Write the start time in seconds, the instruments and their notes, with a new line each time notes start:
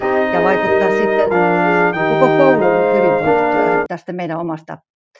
0.00 tuba C4, trombone D#4, horn G4, trumpet D#5
0.32 horn G#4
0.66 tuba G3, horn A#4
1.30 tuba F3, trombone D4, trumpet F5
1.62 horn G#4
1.92 tuba D#3, trombone D#4, horn G4, trumpet G5
2.58 tuba G#3, horn C5, trumpet F5
3.24 tuba A#3, trombone D4, horn A#4
3.53 horn G#4